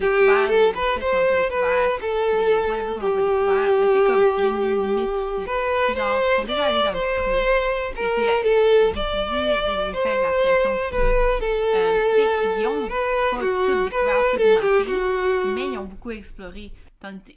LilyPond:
\new Staff \with { instrumentName = "violin" } { \time 4/4 \tempo 4 = 121 g'4 a'8 b'8 c''4 b'4 | a'2 g'2~ | g'2. b'4 | c''4 d''4 c''2 |
ais'4 a'4 d''2 | c''2 b'4 a'4~ | a'2 b'4 fis'4 | b'4 a'8 g'8 fis'2 | }